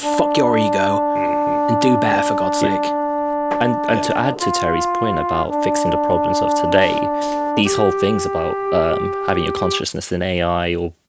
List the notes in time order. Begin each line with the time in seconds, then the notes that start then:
0.00 D4
4.39 F4
5.48 D4
7.64 G4